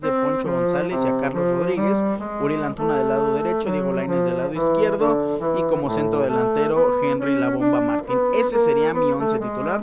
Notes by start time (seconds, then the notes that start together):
0.02 C4
0.45 F3
0.89 C3
1.33 F3
1.75 G3
2.18 G#3
2.77 A3
3.65 F#3
4.06 F3
4.54 E3
4.98 D3
5.39 E3
5.85 A2
6.27 A3
6.74 B3
7.18 C#4
7.58 D4
8.07 B3
8.52 A#3
8.92 B3
9.19 A3
9.39 G#3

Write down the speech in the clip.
de Poncho González y a Carlos Rodríguez, Uriel Antuna del lado derecho, Diego Lainez del lado izquierdo y como centro delantero Henry La Bomba Martín. Ese sería mi once titular,